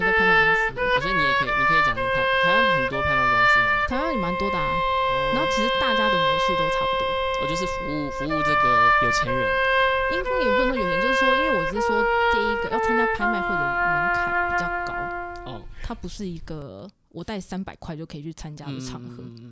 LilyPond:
\new Staff \with { instrumentName = "oboe" } { \time 4/4 \tempo 4 = 123 a'4. b'8 cis''4 d''4 | c''2 d''2 | c''1~ | c''1~ |
c''4 d''2 c''4~ | c''4 b'4 c''2 | ais'2 a'4 f'4~ | f'1 | }